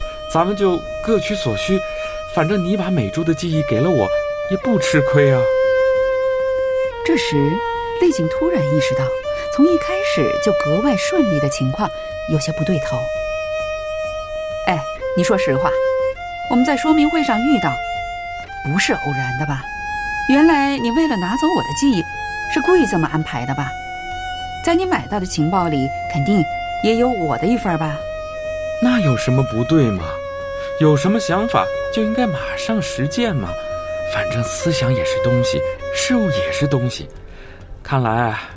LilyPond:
\new Staff \with { instrumentName = "violin" } { \time 4/4 \tempo 4 = 52 dis''2. d''4 | c''2 ais'4 c''4 | d''2 dis''2~ | dis''4 c''4 f''2 |
g''4 gis''4 ais''4 gis''4 | fis''2 f''2 | dis''2 cis''2~ | cis''4 dis''4 c''4 cis''4 | }